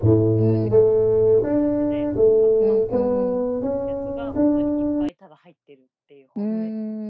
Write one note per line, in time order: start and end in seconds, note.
0.01 0.70 A2
0.70 1.42 A3
1.43 2.15 D4
2.16 2.88 A3
2.91 3.61 B3
3.61 4.34 C#4
4.35 5.08 D4